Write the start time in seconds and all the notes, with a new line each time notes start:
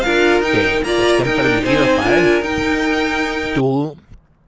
0.00 D4 F4 A#4 F5
0.40 D#4 G5
0.83 A#3 F4 D5 A#5
1.21 D#4 A#4 G5
1.42 D4
1.62 C4 C5 G#5
2.02 D4 F4 A#4
2.41 D#4 G5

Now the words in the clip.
que pues estén permitidos para él. Tú